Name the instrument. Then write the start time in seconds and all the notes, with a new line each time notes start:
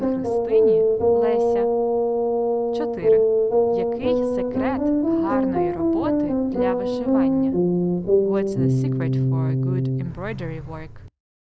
tuba
0.00 C4
0.24 A#3
0.49 A3
0.99 A#3
3.01 A3
3.50 A#3
4.02 B3
4.54 C4
4.77 D4
5.02 E4
5.28 C4
5.54 F4
5.77 E4
6.02 D4
6.28 C4
6.54 B3
7.05 C4
7.52 F3
8.07 G3
8.56 C3